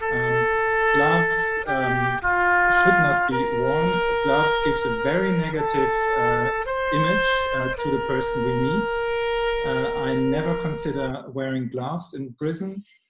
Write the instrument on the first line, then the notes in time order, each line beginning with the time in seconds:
oboe
0.00 A4
1.66 G4
2.22 F4
3.31 A#4
5.57 A4
6.66 C5
7.77 A#4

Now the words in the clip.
Um, gloves um, should not be worn. Gloves gives a very negative uh, image uh, to the person we meet. Uh, I never consider wearing gloves in prison,